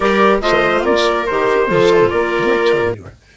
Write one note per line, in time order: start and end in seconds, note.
0.00 0.41 G3
0.00 0.41 G4
0.00 0.41 A#4
0.00 0.40 D5
0.41 0.83 A3
0.41 1.25 F4
0.41 0.84 C5
0.41 0.84 D#5
0.83 1.26 A#3
0.83 1.68 A#4
0.83 1.26 D5
1.26 1.68 D#3
1.26 1.68 G4
1.26 2.09 C5
1.68 2.10 F3
1.68 2.94 F4
1.68 2.11 A4
2.09 2.94 A#3
2.09 2.94 A#4
2.09 2.94 D5